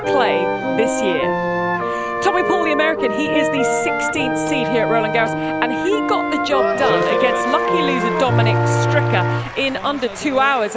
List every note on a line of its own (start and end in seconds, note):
0.00 0.62 G3
0.00 0.61 D4
0.00 0.59 B4
0.00 1.21 G5
0.61 1.20 C4
0.61 1.17 D#4
0.61 1.78 C5
1.17 1.79 F3
1.17 2.94 F4
1.17 1.79 A5
1.78 2.37 A#3
1.78 6.78 A#4
1.78 2.97 D5
2.38 2.95 G#3
2.95 3.24 G3
2.95 3.84 D#4
2.95 3.56 D#5
3.26 3.55 D#3
3.55 4.13 A#3
3.55 4.15 F5
3.84 4.14 D4
4.15 5.32 D#3
4.15 5.90 D#4
4.15 5.92 G5
5.32 5.89 D#4
5.89 6.48 D4
5.89 6.49 F4
5.89 6.50 F5
6.49 6.79 G3
6.49 6.79 G4
6.49 7.09 D#5
6.79 7.09 A3
6.79 8.11 F4
6.79 7.39 C5
7.09 7.67 A#3
7.09 7.66 D5
7.39 7.98 A#4
7.66 8.26 F3
7.66 8.25 C5
7.98 8.26 A4
8.11 8.26 D#4
8.26 9.45 A#2
8.26 9.44 D4
8.26 9.44 F4
8.26 9.44 A#4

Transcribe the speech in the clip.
clay this year. Tommy Paul, the American, he is the 16th seed here at Roland Garros, and he got the job done against lucky loser Dominic Stricker in under two hours,